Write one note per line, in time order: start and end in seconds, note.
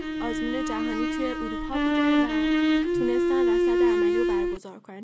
0.00 1.71 D#4
1.72 2.28 D4
2.28 2.84 D#4
2.84 4.55 F4